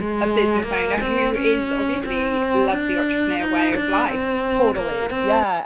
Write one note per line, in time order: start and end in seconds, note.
0.00 0.63 G#3
0.63 0.97 A#3
1.00 1.34 C4
1.34 2.02 C#4
2.05 2.71 C4
2.71 3.39 D4
3.39 3.73 D#4
3.75 4.07 D4
4.07 4.75 C4
4.75 5.10 A#3
5.10 5.43 C4